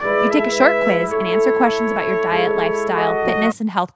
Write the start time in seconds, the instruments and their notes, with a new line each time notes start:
0.00 tuba G#3, trombone E4, horn B4, trumpet D5
0.30 horn A4, trumpet E5
0.47 horn B4
1.09 tuba A3, horn A4, trumpet C#5
2.29 tuba G#3
2.92 trombone F#4, trumpet D#5
3.23 tuba F#3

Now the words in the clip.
You take a short quiz and answer questions about your diet, lifestyle, fitness, and health